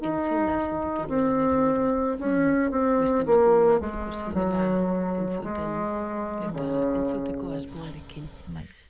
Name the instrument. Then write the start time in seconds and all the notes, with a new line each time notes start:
bassoon
0.00 D#4
1.08 C4
2.19 C#4
2.71 C4
3.26 A#3
3.80 G#3
4.33 F#3
5.43 G#3
6.53 C#3